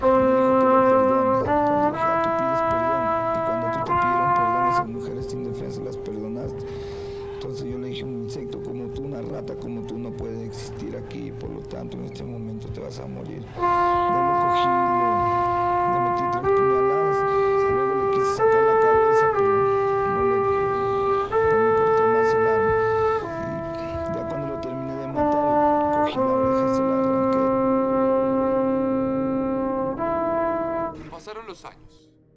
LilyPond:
\new Staff \with { instrumentName = "trombone" } { \time 4/4 \tempo 4 = 62 c'4. d'8 e'2 | f'4 g'2.~ | g'1~ | g'2 f'2~ |
f'4 g'2 a'4 | g'2 a'2 | e'2 d'4 c'4~ | c'2. e'4 | }